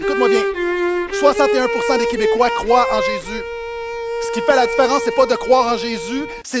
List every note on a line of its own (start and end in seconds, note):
0.01 0.54 G4
0.54 1.08 F4
1.10 1.34 G4
1.34 1.61 G#4
1.61 2.14 A#4
2.15 2.38 A4
2.38 2.65 A#4
2.68 3.21 C5
3.24 6.42 A#4